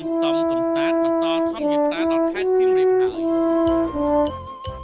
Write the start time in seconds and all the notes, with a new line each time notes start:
0.00 E4
1.57 D4
1.94 E4
2.34 F#4
3.13 E4
3.92 D4